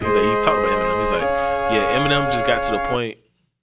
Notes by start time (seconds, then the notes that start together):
0.00 G#3 G#4 C5 D#5
1.18 C#4 C#5 F5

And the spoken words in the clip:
He's like he's talked about Eminem. He's like, yeah, Eminem just got to the point